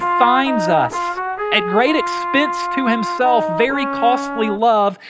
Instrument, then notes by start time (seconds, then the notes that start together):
trombone
0.00 F4
0.45 D#4
0.92 F4
1.16 F#4
1.38 G#4
1.85 F4
3.23 D#4
3.70 C#4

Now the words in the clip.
finds us. At great expense to himself, very costly love,